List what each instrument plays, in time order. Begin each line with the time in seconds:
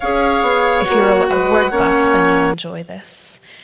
0.00 bassoon C#4, clarinet G#4, oboe C#5, flute F5
0.42 bassoon B3
0.83 bassoon A#3, clarinet F#4, flute F#5
1.28 bassoon G#3, oboe B4
1.70 bassoon A#3, clarinet C#4, oboe C#5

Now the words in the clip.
If you're a, word buff, then you'll enjoy this.